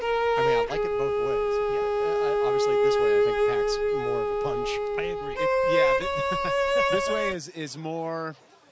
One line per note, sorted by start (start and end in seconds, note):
0.00 0.67 A#4
0.70 5.35 G#4
5.35 6.01 C5
6.01 7.34 C#5